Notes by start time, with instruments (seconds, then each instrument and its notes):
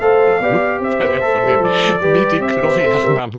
0.00 tuba A3, trombone A4, horn C5, trumpet F5
0.40 tuba B3, trombone G4, horn D5
0.79 tuba C4, horn C5, trumpet E5
1.01 tuba B3
1.20 tuba A3, trombone A4
1.44 tuba G3
1.59 tuba F3, trumpet D5
2.00 tuba G3, trombone G4, horn B4
2.39 tuba C4, horn C5, trumpet E5
2.61 tuba B3
2.82 tuba A3, trombone C4
3.01 tuba G3, horn A#4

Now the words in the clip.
Bla blub. Weil er von den Medichlorianern